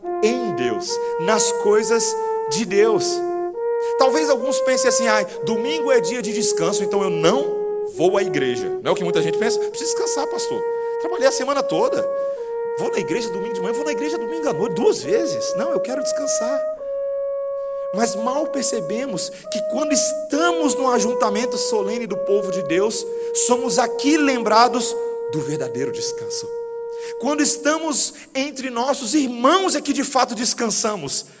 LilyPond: \new Staff \with { instrumentName = "horn" } { \time 4/4 \tempo 4 = 68 f'4 ais'4 a'4 f'4 | ais'4 c''4 ais'4 gis'4~ | gis'4 fis'4 gis'4 ais'4~ | ais'4 cis''4 ais'2~ |
ais'4 cis''4 dis''4 cis''4~ | cis''2 dis''4 b'4~ | b'4 cis''4 ais'2~ | ais'1 | }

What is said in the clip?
em Deus, nas coisas de Deus. Talvez alguns pensem assim: ah, domingo é dia de descanso, então eu não vou à igreja. Não é o que muita gente pensa? Preciso descansar, pastor. Trabalhei a semana toda. Vou na igreja domingo de manhã, vou na igreja domingo à noite, duas vezes. Não, eu quero descansar. Mas mal percebemos que quando estamos no ajuntamento solene do povo de Deus, somos aqui lembrados do verdadeiro descanso. Quando estamos entre nossos irmãos é que de fato descansamos